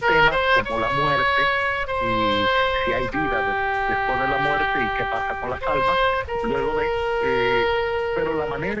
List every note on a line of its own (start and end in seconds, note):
0.01 0.31 A#4
0.31 0.62 C5
0.64 1.87 C#5
1.87 3.12 C5
3.12 5.61 G4
5.61 6.23 C5
6.27 8.75 A#4